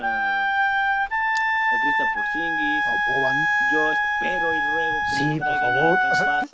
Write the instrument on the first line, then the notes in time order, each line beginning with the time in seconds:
clarinet
0.00 G5
1.10 A5
2.14 G#5
5.40 F#5